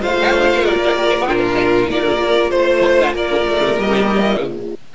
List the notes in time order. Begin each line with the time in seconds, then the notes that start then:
0.00 A3 F4 C5 F5
0.63 A#3 A#4 D5
1.26 A#2 D4 F4 A#4
1.88 A#3 F4 A#4 D5
2.50 A3 C5
3.13 A#3 A#4 D5
3.47 A3
3.76 G3 G4 D#5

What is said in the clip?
How would you have done, if I'd have said to you, put that book through the window,